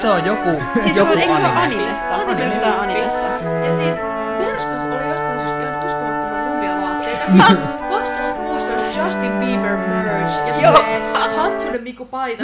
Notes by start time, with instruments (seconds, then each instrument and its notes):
0.00 cello D4, trombone F#4, trumpet A4, flute F#5
0.29 trumpet B4
0.41 trumpet A4
0.56 cello C#4, trombone F4, trumpet C#5, flute G#5
1.14 trombone F#4, cello F#4, flute A5
1.70 cello C#4, trombone E4, flute G#5
2.00 cello B3
2.26 cello A3, flute F#5
2.83 cello B3, trombone D#4, trumpet B4
3.13 trumpet A4
3.37 cello E3, trombone B3, flute E5
3.44 trumpet G#4
3.95 cello A3, trombone C#4, trumpet A4
4.53 cello D3, trombone D4, flute F#5
6.23 cello D4
7.23 cello C#4
7.78 cello B3, trumpet B4, flute G5
8.34 cello A3, trumpet F#4, flute F#5
8.92 cello G3, trumpet B4, flute E5
9.49 trombone C#4, trumpet A4
9.77 cello F#3
10.05 cello E3, trombone D4, flute F#5
10.35 cello D3
10.62 cello A3, flute E5
10.91 trumpet B4
11.19 trombone C#4, trumpet A4
11.47 trumpet G4